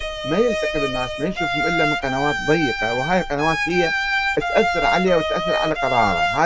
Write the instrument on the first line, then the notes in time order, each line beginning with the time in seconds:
violin
0.00 D#5
1.35 F5
2.01 G5
3.38 G#5
3.70 G5
4.40 F5
5.06 D#5
5.75 F5